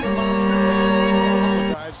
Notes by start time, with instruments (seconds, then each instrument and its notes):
0.00 cello G3, viola A#3, violin C#5 A#5